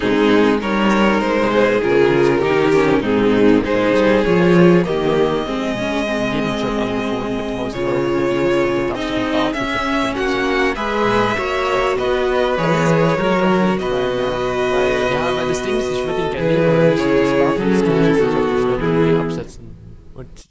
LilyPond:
<<
  \new Staff \with { instrumentName = "violin" } { \time 4/4 \tempo 4 = 99 gis'4 cis''4 c''4 ais'4~ | ais'4 gis'4 c''4 cis''4 | dis''1~ | dis''8. cis''2 dis''4 e''16~ |
e''8. fis''4 e''2 dis''16~ | dis''8. cis''2 dis''4~ dis''16~ | dis''2. b'4 | cis''4 a'2 gis'4 | }
  \new Staff \with { instrumentName = "violin" } { \time 4/4 dis'4 ais'4. gis'4. | g'4 dis'4 gis'2 | g'4 gis'2.~ | gis'1~ |
gis'8. fis'4 b'4 cis''4 b'16~ | b'4.~ b'16 ais'4 b'4~ b'16~ | b'2~ b'8 a'8 gis'4~ | gis'4. fis'16 e'16 fis'4 e'4 | }
  \new Staff \with { instrumentName = "viola" } { \time 4/4 c'4 dis'2 f'4 | dis'8 cis'8 c'4 dis'4 f'4 | ais4 c'8 cis'8 c'2~ | c'8. f'2 dis'4 cis'16~ |
cis'4.~ cis'16 gis'4 fis'4~ fis'16~ | fis'8. gis'4 fis'2~ fis'16~ | fis'2. e'4~ | e'4 cis'4 b2 | }
  \new Staff \with { instrumentName = "cello" } { \time 4/4 gis4 g4 gis4 cis4 | dis4 gis,4 gis8 g8 f4 | dis4 gis2.~ | gis8. cis2 c'4 cis'16~ |
cis'8. ais4 gis4 ais4 b16~ | b8. e4 fis4 b,4~ b,16~ | b,2. e4 | cis4 fis8 e8 dis8 b,8 e4 | }
>>